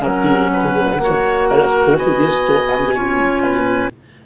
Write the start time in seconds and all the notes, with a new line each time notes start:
0.00 F#3 C#4 A#4 F#5
0.52 B4
0.98 A#3 F#4 C#5
1.48 A#4
1.96 B3 D#5 G#5
2.94 C#4 F4 C#5
3.42 B4